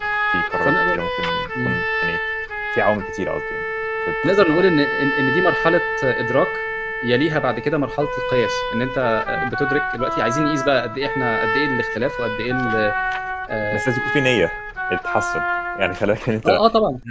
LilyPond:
\new Staff \with { instrumentName = "oboe" } { \time 4/4 \tempo 4 = 120 gis'4 a'4 b'4 a'4~ | a'4 gis'4 a'2~ | a'1~ | a'1 |
b'2 a'8 g'8 fis'4 | e'2 a'2 | b'4 fis'2 gis'4~ | gis'4. fis'8 f'2 | }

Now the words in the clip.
في قرارات كتيرة ممكن مم. تكون يعني في عوامل كتيرة قصدي يعني نقدر نقول إن إن دي مرحلة إدراك يليها بعد كده مرحلة القياس إن أنت بتدرك دلوقتي عايزين نقيس بقى قد إيه إحنا قد إيه الاختلاف وقد إيه بس لازم يكون في نية التحسن. يعني خليك إن أنت آه طبعا.